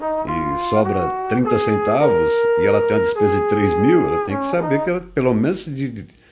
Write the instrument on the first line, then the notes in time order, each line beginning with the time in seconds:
trombone
0.00 D#4
0.27 F4
0.84 F#4
1.44 G#4
2.00 A#4
3.15 G#4
4.28 C#4
4.62 D#4